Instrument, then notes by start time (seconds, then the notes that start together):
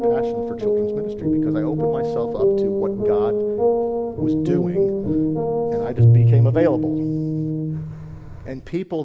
tuba
0.00 A#3
0.59 G#3
1.21 D#3
1.77 A#3
2.37 G3
2.98 G#3
3.58 A#3
4.17 D#3
4.45 F3
4.74 G3
5.05 D#3
5.35 A#3
5.97 A#2
6.52 D#3